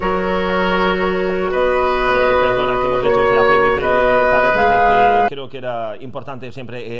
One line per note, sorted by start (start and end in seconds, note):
0.00 1.53 F#3
0.00 4.53 F#4
0.00 1.51 A#4
0.00 1.51 C#5
1.51 3.02 B3
1.51 3.03 B4
1.51 3.03 D#5
3.02 3.78 A#3
3.02 3.79 C#5
3.08 3.81 C#5
3.81 4.53 B3
3.81 5.28 B4
3.81 4.56 D#5
4.53 5.28 G#3
4.53 5.28 G#4
4.53 5.28 F5